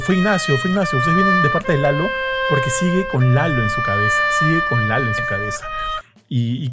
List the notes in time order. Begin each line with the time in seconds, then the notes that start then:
0.00 D#5
0.81 D5
1.63 C5
3.19 D5
5.61 D#5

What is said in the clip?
fue Ignacio, fue Ignacio, ustedes vienen de parte de Lalo porque sigue con Lalo en su cabeza, sigue con Lalo en su cabeza. Y,